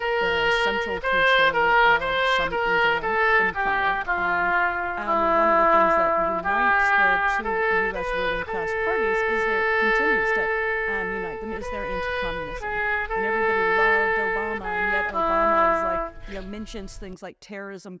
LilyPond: \new Staff \with { instrumentName = "oboe" } { \time 4/4 \tempo 4 = 119 ais'2 c''4 ais'4 | c''4 ais'4 a'4 g'4 | f'2 e'2~ | e'8. g'2 a'4 b'16~ |
b'8. a'2.~ a'16~ | a'2. b'4~ | b'4 gis'4 a'2~ | a'4 gis'4 e'2 | }